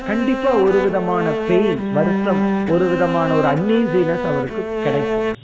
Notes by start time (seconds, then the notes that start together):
0.00 C4
0.68 B3
0.88 A3
1.77 G3
2.69 C4
3.57 B3
4.49 A3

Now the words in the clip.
கண்டிப்பா ஒரு விதமான பெயின் வருத்தம் ஒரு விதமான ஒரு அன்னீசினஸ் அவருக்கு கிடைக்கும்.